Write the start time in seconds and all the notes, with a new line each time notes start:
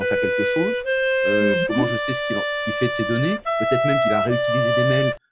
0.00 B4
0.84 C5
1.69 D5
3.44 E5
4.29 D5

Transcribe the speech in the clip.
d'en faire quelque chose. Euh, mmh comment je sais ce qu'il fait de ces données? Peut-être même qu'il va réutiliser des mails,